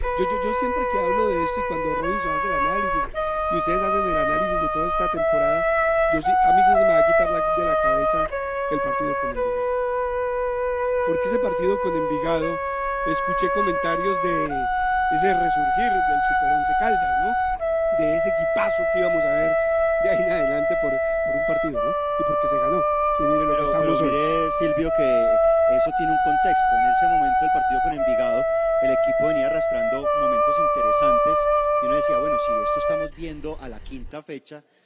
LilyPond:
\new Staff \with { instrumentName = "flute" } { \time 4/4 \tempo 4 = 58 b'2 cis''4 dis''4~ | dis''4 e''4 fis''8 e''8 dis''4 | cis''4 b'2. | cis''2 fis''2~ |
fis''4 e''2.~ | e''4 d''2. | e''4 fis''2 e''4~ | e''4 d''2. | }